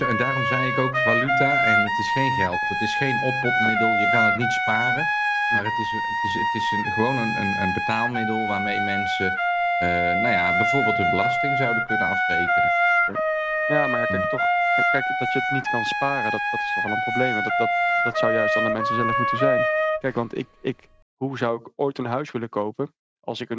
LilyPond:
\new Staff \with { instrumentName = "trumpet" } { \time 4/4 \tempo 4 = 96 cis''4. dis''8 f''4 ais''4 | gis''4. fis''8 f''4 fis''4 | gis''4 ais''2 gis''4~ | gis''4 fis''2 f''4~ |
f''2. fis''4 | f''4 dis''2 f''4 | fis''4 gis''2 fis''4 | f''4 dis''4 cis''4 dis''4 | }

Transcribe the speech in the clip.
En daarom zei ik ook valuta. En het is geen geld. Het is geen oppotmiddel. Je kan het niet sparen. Maar het is, het is, het is een, gewoon een, een, betaalmiddel waarmee mensen, eh, nou ja, bijvoorbeeld hun belasting zouden kunnen afrekenen. Ja, maar ja, kijk, Hm. toch, kijk, dat je het niet kan sparen, dat, dat is toch al een probleem. Dat, dat, dat zou juist aan de mensen zelf moeten zijn. Kijk, want ik, ik, hoe zou ik ooit een huis willen kopen als ik een